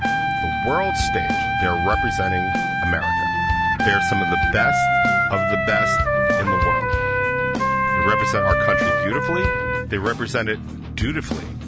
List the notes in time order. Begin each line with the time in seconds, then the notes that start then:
0.00 G5
3.01 A5
3.78 G5
4.56 F5
5.32 E5
6.05 D5
6.46 C5
6.81 B4
7.59 C5
8.34 D5
9.11 B4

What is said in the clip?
the world stage. They're representing America. They're some of the best of the best in the world. They represent our country beautifully. They represent it dutifully.